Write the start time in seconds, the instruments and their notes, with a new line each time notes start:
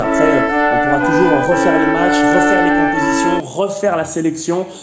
0.00 bassoon C#4, clarinet E4, oboe A4, flute E5
0.49 bassoon D4, clarinet D4, flute F#5
0.99 bassoon B3, oboe B4, flute G5
1.47 bassoon C#4, clarinet E4, oboe A4
1.96 bassoon D4, clarinet D4, flute F#5
2.68 flute G5
2.91 bassoon C#4, clarinet E4, flute A5